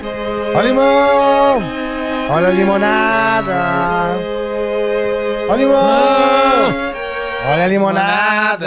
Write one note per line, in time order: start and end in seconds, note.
0.00 0.77 G#3
0.00 1.55 G#4
0.00 0.79 C5
0.00 0.79 D#5
0.77 1.54 C#4
0.77 1.57 C#5
0.77 1.17 F5
1.17 1.55 D#5
1.55 2.33 C4
1.55 2.33 D#4
1.55 2.34 D#5
1.55 3.09 G#5
2.33 3.10 C#4
2.33 2.71 F4
2.33 3.89 C#5
2.72 3.10 F#4
3.10 3.87 C#3
3.10 6.94 G#4
3.10 3.88 E5
3.87 6.18 G#3
3.87 6.17 C5
3.87 6.17 D#5
6.17 6.92 C#4
6.17 7.70 C#5
6.17 6.93 F5
6.92 7.69 A#3
6.92 7.70 A#4
6.92 7.70 G5